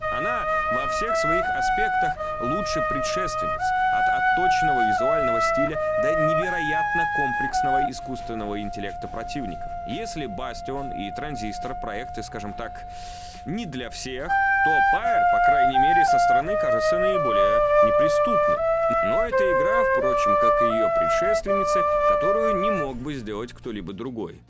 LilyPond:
\new Staff \with { instrumentName = "flute" } { \time 4/4 \tempo 4 = 84 dis''4. e''8 fis''4 dis''4~ | dis''4 fis''2 e''4 | dis''4 gis''4. fis''8 f''4~ | f''1~ |
f''1 | g''4 f''4 g''8 f''8 dis''4 | d''2 e''4 c''4 | d''4 e''4 d''2 | }